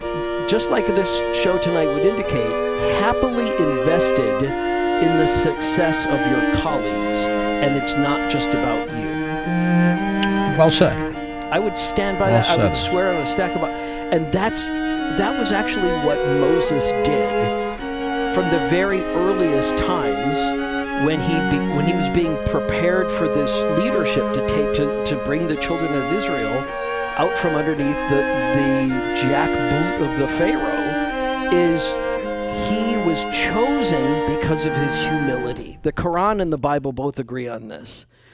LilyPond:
<<
  \new Staff \with { instrumentName = "violin" } { \time 4/4 \tempo 4 = 54 d''2. dis''4 | f''4 g''4 f''2 | g''2 f''2~ | f''4 fis''2 f''4 |
fis''4 dis''4 f''8 fis''16 gis''16 fis''8 f''8 | dis''2. f''4 | g''4 gis''4 f''4 g''4~ | g''4 f''2 g''4 | }
  \new Staff \with { instrumentName = "violin" } { \time 4/4 ais'2 d''4 c''4 | ais'2 c''4 ais'4~ | ais'1~ | ais'2 b'2 |
ais'4 gis'2 ais'4 | c''2. cis''4~ | cis''4 c''4 ais'2 | c''2 ais'2 | }
  \new Staff \with { instrumentName = "viola" } { \time 4/4 f'4. g'8 gis'4 g'4 | f'4 dis'8 d'8 dis'4 d'4 | dis'2 d'2~ | d'4 dis'4. fis'8 gis'4 |
cis'4 dis'4 cis'2 | gis'1 | ais'4 dis'4 f'4 dis'4~ | dis'2 d'4 ais4 | }
  \new Staff \with { instrumentName = "cello" } { \time 4/4 ais2 b4 c'4 | d'4 dis'4 gis4 ais4 | dis8 f8 g8 dis8 ais2~ | ais4 dis'8 cis'8 b8 ais8 gis4 |
ais4 c'4 cis'4 fis4 | gis2. cis'4 | ais4 c'4 d'4 dis'8 d'8 | c'8 ais8 gis4 ais4 dis4 | }
>>